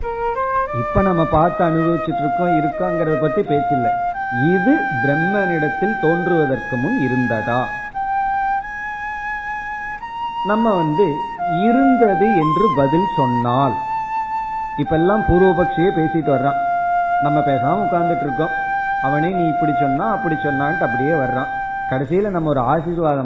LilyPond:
\new Staff \with { instrumentName = "flute" } { \time 4/4 \tempo 4 = 87 ais'8 c''8 d''4 dis''4 f''4 | dis''4 f''4 g''2~ | g''4. gis''2 g''8~ | g''8 gis''2 ais''4.~ |
ais''8 f''4 g''8 c'''8 ais''4 a''8~ | a''4. g''2 f''8~ | f''2~ f''8 g''4. | f''4 g''2. | }